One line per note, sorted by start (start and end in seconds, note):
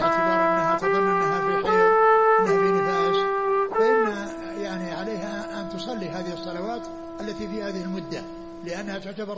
0.00 0.82 E4
0.82 1.64 G4
1.66 2.45 A4
2.45 3.69 G4
3.74 4.11 A4
4.11 9.03 E4